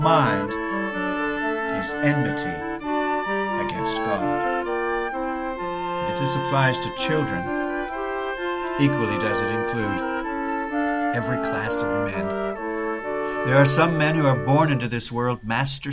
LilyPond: <<
  \new Staff \with { instrumentName = "flute" } { \time 4/4 \tempo 4 = 129 a'8 b'8 cis''4 d''4 e''4 | fis''2 a''4 ais''4 | a''8 g''8 f''4 g''2 | a''2. g''4~ |
g''2 a''2 | g''2 a''4 f''4 | e''4 d''4 e''4 cis''4 | d''1 | }
  \new Staff \with { instrumentName = "oboe" } { \time 4/4 e'4 a'2.~ | a'2 d''2 | cis''4 a'4 d''4 c''4~ | c''1~ |
c''8 b'8 c''2 d''4~ | d''4 c''8 ais'8 a'2~ | a'8 g'8 f'4 ais'4 a'4~ | a'1 | }
  \new Staff \with { instrumentName = "clarinet" } { \time 4/4 cis'8 d'8 e'4 d'4. cis'8 | d'4. e'8 fis'4 g'8 f'8 | e'4 f'2 e'4 | f'2. e'4 |
f'4 g'4 f'2~ | f'4 e'2 d'4 | cis'4 d'4 g'4 e'4 | fis'1 | }
  \new Staff \with { instrumentName = "bassoon" } { \time 4/4 a4. g8 fis8 d8 a4 | d2 d'4 g4 | a4 d'8 c'8 ais4 c'4 | f2. c'4 |
d'4 e'4 f'8 e'8 d'8 c'8 | ais4 c'4 cis'4 d'4 | a4 ais4 g4 a4 | d1 | }
>>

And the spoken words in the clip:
mind is enmity against God. And if this applies to children, equally does it include every class of men there are some men who are born into this world master